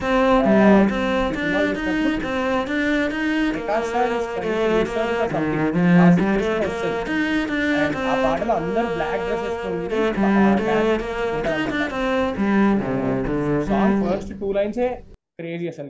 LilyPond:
\new Staff \with { instrumentName = "cello" } { \time 4/4 \tempo 4 = 136 c'4 g4 c'4 d'4 | dis'4 c'4 d'4 dis'4 | ais2 a4 ais4 | dis4 f4 g8 a8 ais4 |
dis'4 d'4 c'4 ais4~ | ais2~ ais8 a8 g4 | a4 ais4 dis'8 d'8 c'4 | g4 c4 d4 g4 | }